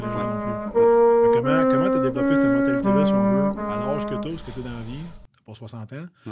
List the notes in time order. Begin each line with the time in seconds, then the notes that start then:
0.00 G#3
0.73 A#3
1.42 C4
2.14 C#4
2.82 G3
3.55 G#3